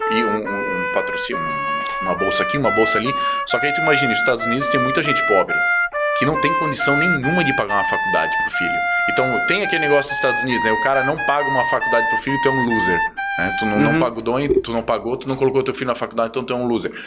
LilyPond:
\new Staff \with { instrumentName = "trumpet" } { \time 4/4 \tempo 4 = 137 a'4 b'2 cis''4~ | cis''4 d''4 e''4 cis''4 | f''2 e''8 d''4 e''8~ | e''8 f''4 d''4 c''4 f''8~ |
f''8 g''4 a''2 f''8~ | f''2 g''4 gis''4 | ais''4 g''8 gis''8 ais''4 a''4 | ais''4 a''4 g''2 | }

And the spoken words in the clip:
um, um, patrocínio, um- uma bolsa aqui, uma bolsa ali. Só que aí tu imagina, os Estados Unidos tem muita gente pobre que não tem condição nenhuma de pagar uma faculdade pro filho. Então, tem aquele negócio dos Estados Unidos, né? O cara não paga uma faculdade pro filho, tu é um loser. Né? Tu não, não Uhum. pagou, tu não pagou, tu não colocou teu filho na faculdade, então tu é um loser.